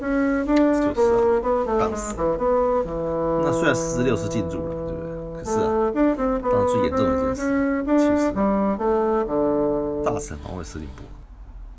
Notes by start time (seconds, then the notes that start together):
0.00 C#4
0.45 D4
0.95 A#3
1.41 B3
1.65 A3
1.90 G#3
2.16 E3
2.37 B3
2.84 E3
5.44 A3
5.94 D4
6.16 C4
6.42 B3
6.89 C4
7.36 C#4
7.85 D4
8.34 G3
8.78 A3
9.26 D3